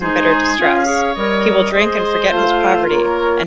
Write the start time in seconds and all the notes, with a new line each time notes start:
0.00 G#3 D#4 G#4 C5
0.58 C#4 F4 F5
0.84 G#4 C#5
1.14 G3 A#4 D#5
1.74 G#3 G#4 C5
2.30 A3 F4 F5
2.87 A#3 A#4 C#5